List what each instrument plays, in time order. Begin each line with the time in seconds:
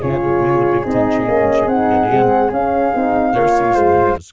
0.00 tuba C#3, horn F4, flute G#4 C#5
0.84 tuba C4, horn D#4, flute D#5
1.26 tuba A#3, horn C#4
1.66 tuba C4, horn D#4, flute F#5
2.09 tuba G#3, horn C4
2.51 tuba C#4, horn C#4, flute F5
2.93 tuba C4, horn D#4
3.33 tuba A#3, horn F4, flute C#5
3.74 tuba G#3, flute C5